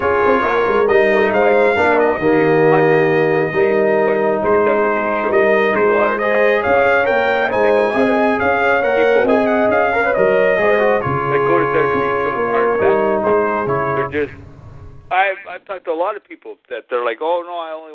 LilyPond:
<<
  \new Staff \with { instrumentName = "trumpet" } { \time 4/4 \tempo 4 = 136 cis''2 dis''4 f''4~ | f''8 dis''2.~ dis''8~ | dis''2 c''2 | dis''4 c''4 dis''4 f''4 |
g''4 gis''2 f''4 | fis''4 gis''8 fis''8 f''4 dis''4~ | dis''4 cis''2.~ | cis''2 c''4 cis''4 | }
  \new Staff \with { instrumentName = "horn" } { \time 4/4 gis'4 ais'2 c''4 | ais'4 g'2. | ais'2 gis'2 | ais'4 gis'4 c''4 cis''4~ |
cis''4 c''4 dis''4 cis''4~ | cis''4 dis''4. cis''4. | c''4 gis'2. | ais'2 gis'2 | }
  \new Staff \with { instrumentName = "trombone" } { \time 4/4 f'2 dis'2 | d'4 ais2. | dis'1~ | dis'2 gis'2 |
ais'4 dis'4 gis'2 | ais'4 gis'4. ais'16 b'16 ais'4 | gis'8 fis'8 f'2.~ | f'4 dis'2 e'4 | }
  \new Staff \with { instrumentName = "tuba" } { \time 4/4 cis'8 c'8 ais8 gis8 g4 gis4 | ais4 dis2. | g2 gis2 | g4 gis2 cis'4 |
ais4 gis4 c'4 cis'4 | ais4 c'4 cis'4 fis4 | gis4 cis2 cis'4 | ais4 g4 gis4 cis4 | }
>>